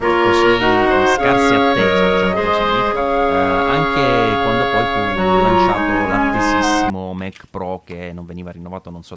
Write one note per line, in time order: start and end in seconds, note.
0.00 0.58 A#3
0.00 0.59 F4
0.00 0.89 A#4
0.00 0.59 C#5
0.59 1.18 D#4
0.59 1.17 F#4
0.59 1.16 F#5
0.89 1.19 C5
1.16 1.77 C#4
1.16 1.76 G#4
1.16 2.35 C#5
1.16 1.75 F5
1.76 2.35 F#3
1.76 2.33 A#4
1.76 2.95 D#5
2.33 2.92 G#3
2.33 5.12 G#4
2.33 2.94 C5
2.92 5.12 C#3
2.92 6.32 C#5
2.92 5.15 F5
5.15 5.73 F#3
5.15 5.44 F#4
5.15 5.73 A#5
5.45 5.73 F4
5.73 6.90 G#3
5.73 6.03 D#4
5.73 6.61 G#5
6.05 6.34 C#4
6.32 6.90 D#4
6.32 6.90 C5
6.61 6.90 F#5